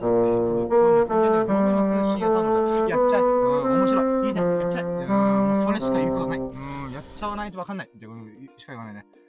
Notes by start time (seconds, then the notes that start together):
0.00 A#2
0.69 A#3
1.08 A3
1.46 G3
2.19 A3
2.90 B3
3.61 C4
4.34 F3
5.07 G3
5.78 C3